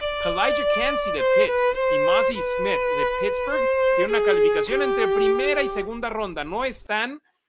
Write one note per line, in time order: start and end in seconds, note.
0.00 1.17 D5
1.17 1.47 C5
1.47 1.74 B4
1.74 2.33 C5
2.33 3.50 B4
3.50 4.07 C5
4.07 4.66 G#4
4.69 5.86 G4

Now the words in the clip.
Kalijah Cansey de Pitt y Mozzie Smith de Pittsburgh tienen una calificación entre primera y segunda ronda. No están